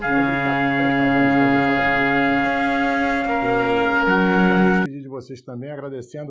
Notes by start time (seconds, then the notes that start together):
0.00 C#3 C#4 G#4 F5
2.44 C#4
3.25 A#3 A#4
4.06 F#3 F#5